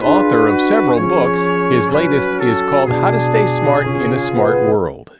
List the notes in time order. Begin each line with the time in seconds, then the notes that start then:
0.00 D4 F4 G#4 B4
0.48 F#4
0.95 F3 C#4 G#4 C#5
1.92 F#3 F#4 B4
2.39 A4
2.85 B2 D4 G#4
3.84 C#3 C#4 F4
4.31 B3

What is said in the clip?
author of several books. His latest is called How to Stay Smart in a Smart World,